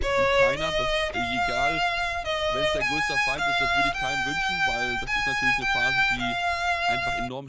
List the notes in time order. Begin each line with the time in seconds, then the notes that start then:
0.02 C#5
0.56 D#5
1.13 F5
2.24 D#5
2.80 G#5
3.38 F5
3.93 G5
5.06 G#5
5.61 G5
6.19 F5